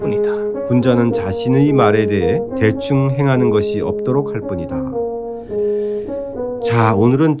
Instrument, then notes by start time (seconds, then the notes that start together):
tuba
0.00 G#3
0.54 C#4
0.82 C4
1.11 A#3
1.66 G#3
2.20 A#3
2.50 C4
2.74 C#4
3.34 G#3
4.42 C#4
4.69 C4
4.92 A#3
5.49 G#3
6.07 C#4
6.35 B3
6.60 A#3